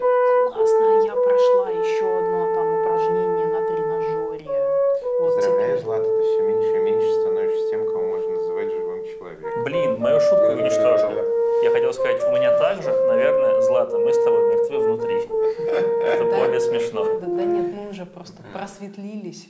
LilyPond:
\new Staff \with { instrumentName = "horn" } { \time 4/4 \tempo 4 = 108 b'4 a'4 b'4 a'4~ | a'1 | cis''4 b'4. a'4.~ | a'1~ |
a'4 ais'8 c''8 d''4 dis''4 | ais'4. c''8 d''4 c''4~ | c''4 ais'4. a'8 ais'8 a'8 | ais'2~ ais'8 a'8 f'4 | }